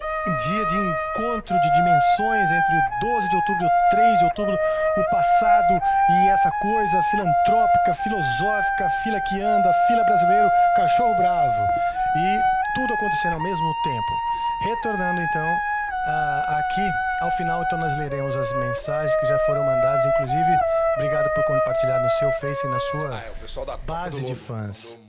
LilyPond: \new Staff \with { instrumentName = "flute" } { \time 4/4 \tempo 4 = 83 dis''2 f''4 g''4 | gis''4 f''4 dis''4 f''4 | g''4 gis''4 f''4 g''4~ | g''4 f''2.~ |
f''8 fis''4 gis''4 ais''4.~ | ais''8 gis''4. fis''2~ | fis''4 cis''4 dis''4 e''4 | fis''8 e''8 dis''4 e''4 cis''4 | }